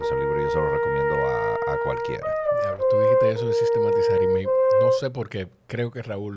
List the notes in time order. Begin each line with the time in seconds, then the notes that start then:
0.00 A#4
2.21 D#5
2.46 D5
2.79 C5
3.34 A#4
4.44 C5